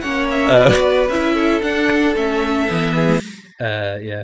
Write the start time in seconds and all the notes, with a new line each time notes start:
0.00 A#3 C#4 C#5 F#5
0.30 E5
0.54 B3 F#4 B4 D5
1.08 C#4 E4 E5
1.34 A4
1.61 D4 F#5
2.14 A3 C#4 E5
2.69 E3 B3
2.95 G#4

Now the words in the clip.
uh, Uh, yeah.